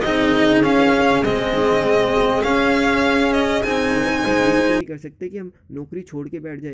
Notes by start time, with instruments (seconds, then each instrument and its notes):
0.00 double bass C4, cello D#4, horn G#4, violin D#5
0.61 double bass C#4, cello C#4, violin F5
1.22 double bass G#3, cello C4, violin D#5
2.42 cello C#4, double bass C#4, violin F5
3.32 violin D#5
3.62 double bass C4, cello D#4, violin G#5
4.22 double bass G#3, horn C5